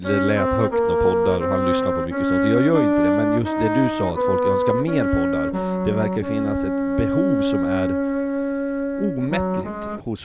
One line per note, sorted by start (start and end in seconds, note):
0.03 0.35 C#4
0.35 0.70 C4
0.70 1.39 A#3
1.39 2.08 C4
2.10 2.72 C#4
2.72 3.41 D4
3.44 4.13 D#4
4.14 4.83 B3
4.86 5.52 C#4
5.52 6.19 F#3
6.19 9.29 C#4
9.29 9.63 F#3
9.63 9.98 G#3